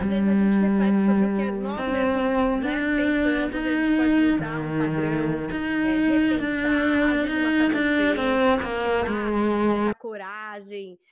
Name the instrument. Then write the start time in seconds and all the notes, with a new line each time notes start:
cello
0.00 G3
1.77 C4
2.62 D4
3.52 D#4
4.39 D#3
5.51 D#4
6.39 D4
7.28 D#4
7.72 D4
8.16 C4
8.61 A#3
9.07 G#3